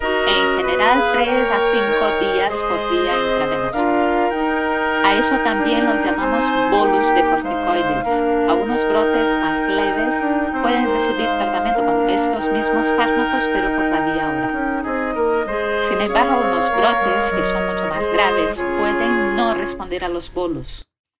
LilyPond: <<
  \new Staff \with { instrumentName = "flute" } { \time 4/4 \tempo 4 = 97 dis''4. f''8 g''2 | dis''2 f''4 g''4~ | g''2 gis''4 g''4 | f''2 g''2~ |
g''2 f''2 | g''1 | dis''2 f''2 | dis''2 cis''2 | }
  \new Staff \with { instrumentName = "oboe" } { \time 4/4 ais'4 b'4 cis''2 | c''2 ais'2~ | ais'2 c''4 g'4 | c''4 ais'2.~ |
ais'4 c''2 ais'4~ | ais'1 | gis'8 ais'8 c''4 cis''2~ | cis''4 c''4 gis'2 | }
  \new Staff \with { instrumentName = "clarinet" } { \time 4/4 fis'4. gis'8 ais'2 | gis'2 f'4 dis'4~ | dis'1~ | dis'4 d'4 dis'2~ |
dis'2. d'4 | dis'1~ | dis'4 gis'2 ais'4~ | ais'4 gis'4 f'2 | }
  \new Staff \with { instrumentName = "bassoon" } { \time 4/4 dis'8 cis'8 b4 ais4 dis4 | gis4 c'4 d'4 dis'4~ | dis'4 d'4 c'4 ais4 | gis4 ais4 dis2 |
dis'8 d'8 c'8 ais8 gis4 ais4 | dis2 dis'4. cis'8 | c'8 ais8 gis4 cis'8 c'8 ais8 gis8 | fis4 gis4 cis2 | }
>>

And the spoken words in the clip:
en general 3 a 5 días por vía intravenosa. A eso también lo llamamos bolus de corticoides. Algunos brotes más leves pueden recibir tratamiento con estos mismos fármacos pero por la vía oral. Sin embargo, unos brotes que son mucho más graves pueden no responder a los bolos.